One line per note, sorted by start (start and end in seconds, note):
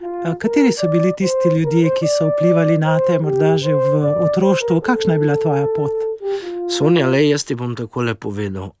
0.00 0.40 F4
0.42 0.77 A#4
0.77 1.17 D5
1.21 1.61 C5
1.63 1.82 A#4
1.82 2.01 C5
2.01 2.81 D5
2.84 3.22 C5
3.22 3.61 G4
3.61 4.01 C5
4.01 4.41 D5
4.41 4.60 C5
4.60 4.80 A#4
4.82 6.20 A4
6.20 6.40 G4
6.42 7.22 F4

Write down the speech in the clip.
Kateri so bili tisti ljudje, ki so vplivali na te, morda že v otroštvu, kakšna je bila tvoja pot? Sonja, le jaz ti bom tako le povedal.